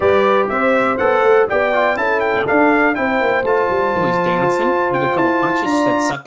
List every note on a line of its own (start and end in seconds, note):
0.00 0.49 G3
0.00 0.98 G4
0.00 0.49 B4
0.00 0.48 D5
0.48 0.98 C4
0.48 1.49 C5
0.48 0.97 E5
0.97 1.21 B3
0.97 1.48 A4
0.97 1.46 F#5
1.21 1.46 A3
1.48 1.96 B3
1.48 1.73 G4
1.48 1.98 D5
1.48 1.97 G5
1.73 1.96 F4
1.96 2.45 C#4
1.96 2.45 E4
1.96 2.97 A4
1.96 2.20 A5
2.20 2.44 G5
2.46 2.94 D4
2.46 2.98 D4
2.46 2.94 F5
2.94 3.21 C4
2.94 3.44 E4
2.94 5.67 C5
2.94 3.43 G5
3.21 3.43 A#3
3.43 3.68 A3
3.43 6.13 F4
3.43 4.93 A5
3.69 3.94 G3
3.95 4.41 F3
4.41 5.15 F4
4.93 5.17 G5
5.15 5.64 E4
5.15 5.64 A5
5.64 6.13 D4
5.64 6.13 D5
5.64 6.13 A#5